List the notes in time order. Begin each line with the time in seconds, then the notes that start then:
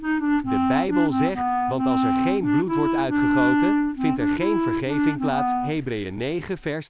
0.00 D#4
0.19 D4
0.42 C4
0.87 D4
1.08 C4
1.32 B3
1.74 C4
2.40 D4
2.66 E4
3.06 D4
3.94 C4
4.17 D4
4.37 E4
4.85 D4
5.17 C4
5.28 B3